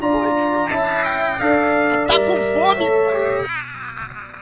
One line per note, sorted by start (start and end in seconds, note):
0.00 0.69 D4
0.00 0.69 F4
0.00 0.70 D5
0.00 0.70 A#5
0.70 1.40 C#4
0.70 1.40 E4
0.70 1.39 E5
0.70 1.04 A5
1.04 1.39 G5
1.39 2.08 D4
1.39 2.09 A4
1.39 2.74 D5
1.39 2.05 F5
2.05 2.77 G3
2.05 2.78 A#4
2.05 3.43 E5
2.74 3.47 A3
2.74 3.12 A4
2.74 3.43 C#5
3.12 3.47 G4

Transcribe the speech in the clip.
foi? Tá com fome?